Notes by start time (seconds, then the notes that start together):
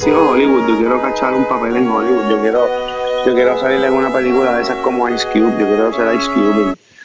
0.00 G#3 B3 D#4 G#4
0.41 C#4 A#4
0.83 D#4 G#4 B4
1.67 A#3 C#4 F#4 C#5
2.54 B3 D#5
3.36 G#3 G#4 E5
4.21 A#3 C#4 F#4
5.08 B3 G#4 D#5
5.89 C#4 C#5 E5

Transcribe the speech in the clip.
sido Hollywood. Yo quiero cachar un papel en Hollywood. Yo quiero, yo quiero salir en una película de esas como Ice Cube. Yo quiero ser Ice Cube. y